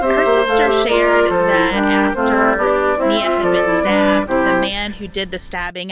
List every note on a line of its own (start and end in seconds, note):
0.00 0.21 C4
0.00 0.45 G4
0.00 0.85 C5
0.00 0.45 E5
0.25 0.46 A#3
0.46 0.86 A3
0.46 0.65 A4
0.46 0.68 F5
0.65 0.86 G4
0.65 0.88 E5
0.86 1.29 A#3
0.86 1.50 F4
0.86 1.29 A#4
0.86 1.30 D5
1.29 1.70 F3
1.29 1.71 A4
1.29 1.71 C5
1.50 1.71 E4
1.70 2.12 G3
1.70 2.15 D4
1.70 2.16 G4
1.70 2.14 A#4
2.14 2.57 A3
2.14 2.57 C4
2.14 2.34 F4
2.14 2.56 C5
2.34 2.55 E4
2.57 2.97 B3
2.57 2.97 D4
2.57 2.97 G4
2.57 3.00 D5
2.97 3.39 C4
2.97 3.40 C4
2.97 3.19 E4
2.97 3.43 E5
3.22 3.63 F4
3.41 3.83 F3
3.41 3.83 A4
3.41 4.27 D5
3.63 3.84 E4
3.83 4.25 G3
3.83 4.26 D4
3.83 4.25 B4
4.26 4.69 C3
4.26 4.68 E4
4.26 4.69 G4
4.26 4.71 C5